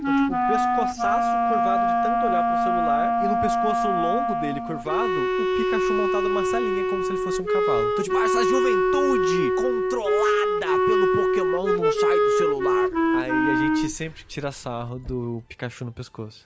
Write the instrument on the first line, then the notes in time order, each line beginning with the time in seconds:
clarinet
0.00 C#4
0.29 B3
0.97 A#3
4.85 F#4
7.43 G#4
8.06 F#4
10.02 G#4
10.63 F#4
11.62 G#4
11.79 A4
11.94 G#4
12.56 F#4
12.91 E4
13.25 D#4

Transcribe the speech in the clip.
Então, tipo, um pescoçaço curvado de tanto olhar pro celular, e no pescoço longo dele, curvado, o Pikachu montado numa salinha, como se ele fosse um cavalo. Então, tipo, ah, essa juventude controlada pelo Pokémon não sai do celular. Aí a gente sempre tira sarro do Pikachu no pescoço.